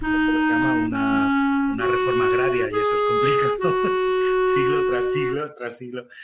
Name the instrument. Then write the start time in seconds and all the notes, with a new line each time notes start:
clarinet
0.01 D#4
0.90 C#4
1.77 F#4
2.71 G#4
3.57 F#4